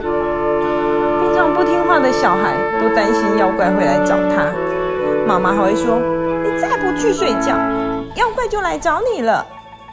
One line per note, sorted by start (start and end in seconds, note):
0.00 2.69 D3
0.00 2.71 F4
0.00 6.29 A4
0.00 2.71 D5
2.70 3.58 A3
2.70 3.60 E4
2.70 3.61 C#5
3.58 4.48 F#3
3.58 4.49 D4
3.58 4.51 D5
4.49 4.94 E3
4.49 5.40 F#4
4.49 4.96 C#5
4.96 5.42 D3
4.96 7.17 B4
5.40 7.20 E3
5.40 6.75 E4
6.29 7.15 G#4
6.75 7.18 D4
7.15 8.09 A2
7.15 8.07 C#4
7.15 8.05 E4
7.15 8.06 A4